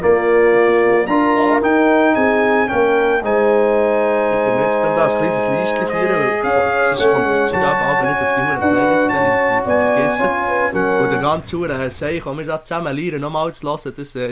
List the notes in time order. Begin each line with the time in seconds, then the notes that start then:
0.00 A#3 F4 D5
1.06 D4 F4 A#4 A#5
1.61 D#4 G5
2.14 C4 G#4 G#5
2.67 A#3 C#4 A#4 G5
3.22 G#3 D#4 C5 G#5
5.89 G#4 D#5
6.43 C#4 C#5 F5
6.98 A3 C#4 F#5
7.23 G#3
7.52 F#3 F#4 A5
8.00 C#4 G#5
8.58 D4 B4 F#5
9.09 C#4 C#5 A5
9.64 B3 D5 G#5
10.17 C#4 F4 C#5
10.47 B4
10.72 F#3 C#4 A#4 F#5